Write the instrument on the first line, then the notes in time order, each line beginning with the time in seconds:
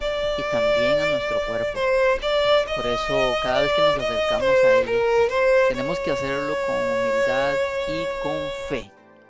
violin
0.01 D5
1.74 C5
2.22 D5
2.67 D#5
3.54 D5
3.99 D#5
4.39 C5
4.86 A#4
5.29 C5
5.74 C#5